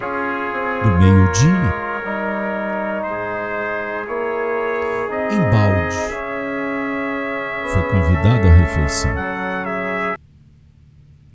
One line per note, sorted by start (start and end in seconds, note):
0.00 0.50 C#4
0.00 2.02 F4
0.00 1.00 G#4
0.00 3.03 C#5
0.52 1.00 C4
1.00 1.51 A#3
1.00 3.04 A#4
1.51 2.02 G#3
2.03 3.05 G3
2.03 4.06 D#4
3.03 4.07 G#3
3.03 4.05 C5
3.10 8.12 G#4
4.06 5.09 A#3
4.06 5.07 E4
4.06 5.09 C#5
5.07 6.11 C4
5.07 6.09 D#4
5.07 6.08 D#5
6.08 7.61 C#4
6.08 10.16 C#4
6.08 9.14 E5
7.61 8.12 B3
8.12 8.65 A3
8.12 9.65 A4
8.65 9.16 G#3
9.15 10.16 F#3
9.15 9.65 F#5
9.65 10.16 G#4
9.65 10.16 E5